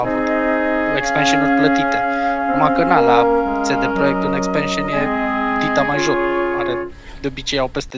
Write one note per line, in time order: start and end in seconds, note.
0.00 0.98 C4
0.00 0.97 D#4
0.00 2.97 G#4
0.00 0.98 D#5
0.97 4.90 C#4
0.97 2.45 C#4
0.97 3.93 F5
2.47 2.93 C4
2.93 3.42 A#3
2.93 4.91 A#4
3.44 3.93 G#3
3.93 4.91 F#3
3.93 5.90 D#5
4.91 5.88 G#3
4.91 5.90 C4
4.91 6.88 G#4
5.88 6.87 C#3
5.88 6.91 F4
5.88 6.88 C#5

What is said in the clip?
avut expansion-uri plătite. Numai că na, la CD Projekt un expansion e dita mai joc. Are, de obicei au peste